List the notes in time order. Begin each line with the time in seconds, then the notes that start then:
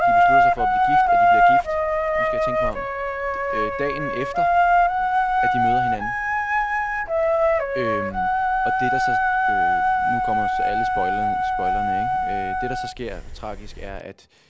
0.00 F5
0.57 F#5
1.07 F5
1.64 D#5
2.73 C#5
4.34 F5
4.87 F#5
5.99 G#5
7.07 E5
7.59 C#5
8.11 F#5